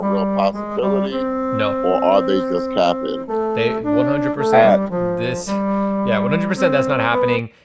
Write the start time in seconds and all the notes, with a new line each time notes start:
0.00 G3
0.52 G#3
0.81 G3
1.10 C4
3.27 A3
3.82 D4
4.37 A3
4.62 G3
4.89 F3
5.46 G3
6.55 C4
7.11 B3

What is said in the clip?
real possibility, No. or are they just capping? They 100% Uh, this yeah, 100% that's not happening.